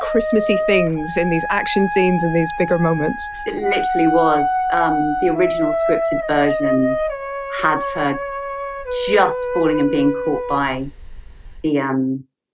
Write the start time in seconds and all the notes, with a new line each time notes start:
0.00 D#5
0.95 G#5
3.58 F#5
5.33 E5
6.21 D#5
7.09 C#5
8.85 B4